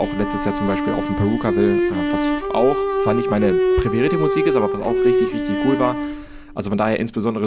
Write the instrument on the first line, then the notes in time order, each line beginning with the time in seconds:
viola
0.00 D4
1.45 F4
1.93 D4
2.40 G4
3.37 F#4
3.84 G4
4.85 F#4
5.30 D4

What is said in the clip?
auch letztes Jahr zum Beispiel auf dem Perukaville, äh, was auch zwar nicht meine präferierte Musik ist, aber was auch richtig, richtig cool war. Also von daher insbesondere